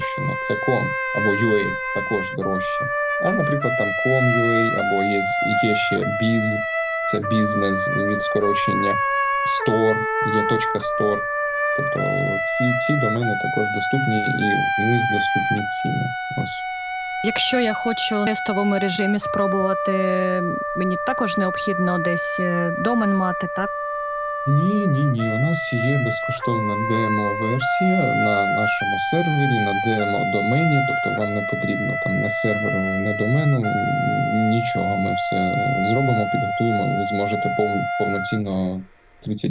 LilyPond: \new Staff \with { instrumentName = "trumpet" } { \time 4/4 \tempo 4 = 50 c''2 d''4 e''4 | f''4 e''4 d''4 cis''4 | a'4 d''4 e''4 fis''4 | g''4 fis''2. |
d''1~ | d''4 e''4 c''4 f''4 | g''4 f''4 e''2 | f''1 | }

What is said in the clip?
що ну, це ком або UA також дорожче. А, наприклад, там com.ua або є, є ще biz, це бізнес від скорочення, стор, є точка стор. Тобто ці ці домени також доступні, і в них доступні ціни. Ось. Якщо я хочу в тестовому режимі спробувати, мені також необхідно десь е, домен мати, так? Ні, ні, ні. У нас є безкоштовна демо-версія на нашому сервері, на демо-домені, тобто вам не потрібно там не серверу, не домену, нічого. Ми все зробимо, підготуємо, ви зможете пов- повноцінно 30